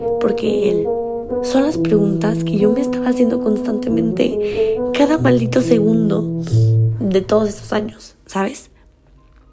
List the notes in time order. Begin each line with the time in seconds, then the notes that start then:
0.00 A#3
0.44 G#3
0.84 A#3
1.29 B3
1.73 E3
2.58 B3
3.89 E3
4.09 F#3
4.29 G#3
4.54 A3
4.75 B3
5.18 B2
5.61 E3
6.50 A2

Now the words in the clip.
porque él. Son las preguntas que yo me estaba haciendo constantemente cada maldito segundo de todos estos años, ¿sabes?